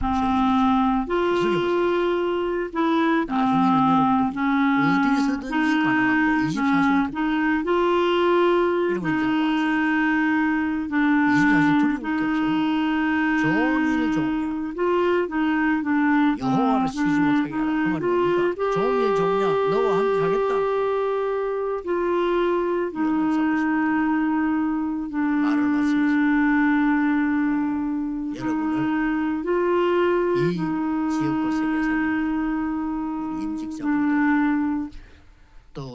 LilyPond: \new Staff \with { instrumentName = "clarinet" } { \time 4/4 \tempo 4 = 55 c'4 f'4. e'8 c'4 | cis'4 dis'4 cis'8 dis'8 f'4~ | f'16 dis'4.~ dis'16 d'4 dis'4~ | dis'4. f'8 dis'8 d'8 c'8 d'8 |
dis'8 f'8 g'2. | f'4 dis'2 d'4~ | d'2 dis'4 f'4 | dis'2. d'4 | }